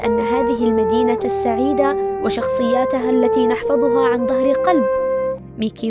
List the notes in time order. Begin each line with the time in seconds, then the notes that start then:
0.02 A#4
0.59 A4
1.18 G4
2.38 C5
3.00 A4
3.61 A#4
4.17 C5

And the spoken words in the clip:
أن هذه المدينة السعيدة وشخصياتها التي نحفظها عن ظهر قلب؟ ميكي